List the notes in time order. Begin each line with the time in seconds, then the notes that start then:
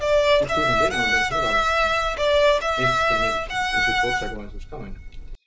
0.00 D5
0.49 E5
0.90 F#5
1.30 E5
2.17 D5
2.61 E5
3.49 F#5